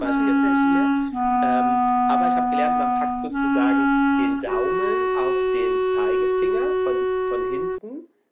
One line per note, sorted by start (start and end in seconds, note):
0.00 1.11 C#4
1.11 3.30 B3
3.30 4.41 C#4
4.45 7.78 F#4